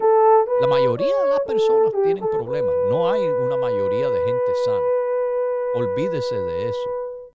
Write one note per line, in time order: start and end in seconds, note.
0.00 0.47 A4
0.47 0.95 B4
0.97 1.45 C#5
1.46 1.93 A4
1.93 2.17 G4
2.20 2.45 A4
2.46 7.33 B4